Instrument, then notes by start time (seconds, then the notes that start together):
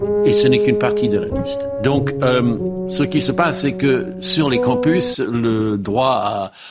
tuba
0.00 G#3
1.31 C#4
1.95 C#3
2.58 F#3
4.51 B3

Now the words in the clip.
et ce n'est qu'une partie de la liste. Donc, euh, ce qui se passe, c'est que sur les campus, le droit